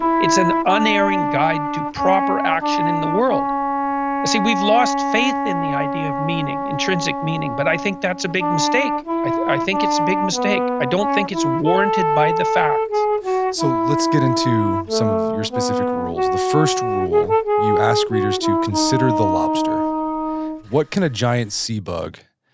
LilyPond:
\new Staff \with { instrumentName = "saxophone" } { \time 4/4 \tempo 4 = 93 e'4 d'2 cis'4 | d'4 cis'2.~ | cis'1~ | cis'4 d'4 e'4 d'4 |
b4 cis'8 e'8 a'2 | gis'8 fis'8 e'2 a4 | b4 fis'4. gis'16 a'16 gis'4 | fis'8 e'8 dis'2. | }